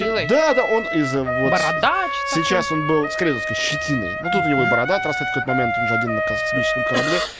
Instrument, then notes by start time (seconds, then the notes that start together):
trumpet
0.00 E5
1.25 D#5
1.82 C#5
3.02 D#5
4.24 F5
4.84 F#5
5.47 F5
6.06 D#5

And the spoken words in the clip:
красивый. Да, да, он из э, вот. Бородач. такой. Сейчас он был, скорее сказать, щетиной. Ну, тут у него и борода отрастает в какой-то момент, он же один на космическом корабле.